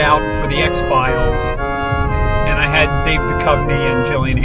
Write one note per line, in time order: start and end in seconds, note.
0.00 0.50 G#3
0.00 0.52 D#4
0.00 1.04 G#4
0.00 0.50 C5
0.50 1.02 F3
0.50 1.02 F4
0.50 1.04 C#5
1.02 1.57 D#3
1.02 1.54 F#4
1.02 1.30 A#4
1.02 1.56 D#5
1.31 1.56 C5
1.56 2.08 C#3
1.56 3.14 G#4
1.56 2.07 C#5
1.56 2.09 F5
2.07 2.58 G#3
2.07 2.60 C5
2.07 2.61 D#5
2.58 3.10 C#3
2.58 3.13 C#5
2.58 3.65 F5
3.12 3.63 A3
3.12 4.17 F4
3.12 3.67 C5
3.63 4.15 A#3
3.63 4.17 A#4
3.63 4.17 C#5